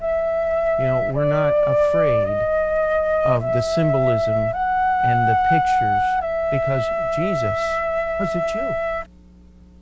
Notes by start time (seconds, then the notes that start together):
0.00 E5
1.14 D5
2.25 D#5
3.40 E5
4.52 F#5
6.21 E5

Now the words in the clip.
You know, we're not afraid of the symbolism and the pictures because Jesus was a Jew.